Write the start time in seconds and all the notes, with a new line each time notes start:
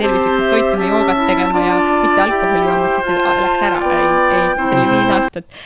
0.00 C4 G4 C5 A5
0.38 E5
0.76 C#4 E5 A5
1.15 E4
1.50 D4 F4 D5
2.27 E4 G4 G5
2.65 C5
3.02 F4 A5
3.79 B3 D5 G5
4.56 C4 E4 C5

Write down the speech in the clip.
tervislikult toituma, joogat tegema ja mitte alkoholi jooma, et siis see läks ära, ei, ei, see oli mm -hmm. viis aastat,